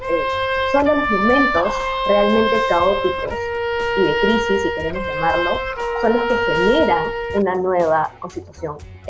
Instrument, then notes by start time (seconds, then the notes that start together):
oboe
0.00 C5
0.85 D5
1.63 C5
3.29 A#4
4.94 C5
5.76 A#4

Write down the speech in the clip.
Eh, solo los momentos realmente caóticos y de crisis, si queremos llamarlo, son los que generan una nueva constitución,